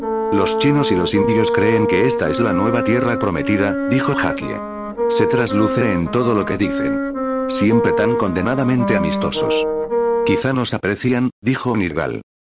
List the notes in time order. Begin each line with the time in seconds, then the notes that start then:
0.00 A3
1.13 A#3
2.22 C4
3.31 C#4
4.39 G#3
4.96 A#3
5.46 C4
6.04 G#3
6.60 C#4
7.13 C4
7.68 A#3
8.22 G#3
8.77 G3
9.33 D#3
9.88 A#3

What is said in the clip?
Los chinos y los indios creen que esta es la nueva tierra prometida, dijo Jaque. Se trasluce en todo lo que dicen. Siempre tan condenadamente amistosos. Quizá nos aprecian, dijo Nirgal.